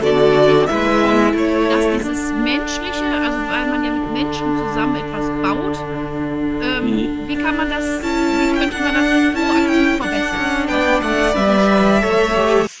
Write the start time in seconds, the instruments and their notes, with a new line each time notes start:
0.00 cello D3, viola F#4, violin A4 D5
0.66 cello G#3, viola E4, violin B4 E5
1.33 cello A3, violin A4 C#5
2.02 cello D4, viola D4, violin F#5
4.05 cello D3
7.34 cello D4
8.01 cello C#4, viola E4, violin A5
8.55 violin G5
8.70 viola D4, cello D4, violin F#5
9.32 cello C#4, viola E4, violin A5
9.67 violin G5
10.00 cello D4, viola D4, violin F#5
10.36 cello C#4
10.67 cello B3, violin D5 G5
11.01 cello A3, violin F#5
11.32 cello G3, viola B4, violin E5
11.99 cello A3, viola A4, violin C#5
12.35 viola G4